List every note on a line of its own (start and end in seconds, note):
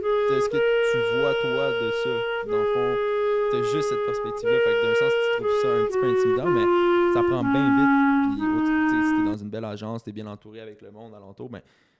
0.00 0.49 G#4
0.50 2.45 A#4
2.45 4.42 G#4
4.42 5.40 A#4
5.40 5.89 G#4
5.89 6.38 F#4
6.42 7.38 F4
7.38 8.36 C#4
8.36 9.34 D#4